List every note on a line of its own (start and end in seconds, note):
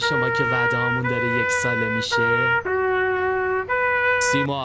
0.01 1.03 A#4
1.03 2.08 B4
2.11 2.63 A#4
2.65 3.67 F#4
3.67 4.46 B4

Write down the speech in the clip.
شما که وعده هامون داره یک ساله میشه؟ سیما